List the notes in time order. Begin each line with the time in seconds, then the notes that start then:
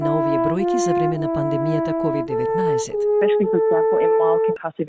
0.00 E4
0.57 F4
1.14 E4
2.28 A4
2.89 G#4
3.42 A4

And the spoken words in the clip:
на овие бројки за време на пандемијата COVID-19. Especially, for example, in mild concussive